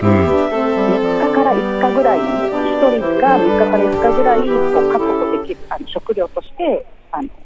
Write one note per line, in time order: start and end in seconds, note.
0.00 0.25 C4
0.00 0.25 E4
0.00 0.50 G4
0.00 0.99 E5
0.25 0.49 B3
0.25 0.52 D4
0.50 0.75 A3
0.50 1.48 C4
0.50 1.49 A4
0.75 1.00 G3
1.01 1.23 F3
1.01 2.00 D5
1.23 1.47 D3
1.48 1.98 G3
1.48 1.97 B3
1.48 3.23 G4
1.99 2.49 C3
1.99 2.48 C4
1.99 2.49 E5
2.48 2.99 B2
2.48 2.98 D4
2.48 2.99 D5
2.99 3.24 E3
2.99 3.24 E4
2.99 3.45 C5
3.23 3.46 F#3
3.23 4.34 D4
3.23 3.72 A4
3.45 3.95 G3
3.45 3.95 B4
3.75 4.25 G4
3.95 4.44 D3
3.95 4.45 A4
4.25 4.46 F#4
4.34 4.46 C4
4.45 4.71 E3
4.45 4.95 B3
4.45 4.95 G4
4.45 5.45 G4
4.71 4.96 D3
4.95 5.47 C#3
4.95 5.44 E4
4.95 5.46 A4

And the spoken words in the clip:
うん 3日から5日ぐらい、1 人が3日から5日ぐらいこう確保できる、あの食料としてあの